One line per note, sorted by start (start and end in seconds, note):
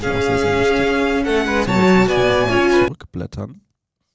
0.00 1.26 C#4
0.00 1.67 C#4
0.00 1.23 G#4
0.00 1.23 F5
1.23 1.46 A3
1.23 1.44 A4
1.23 1.65 F#5
1.46 1.66 G#3
1.46 1.66 B4
1.66 2.07 F#3
1.66 2.49 F#4
1.66 2.07 C#5
1.66 2.08 A5
2.07 2.48 B3
2.07 2.48 D5
2.07 2.88 G#5
2.48 2.88 C#4
2.48 2.88 F4
2.48 2.69 C#5
2.72 2.88 B4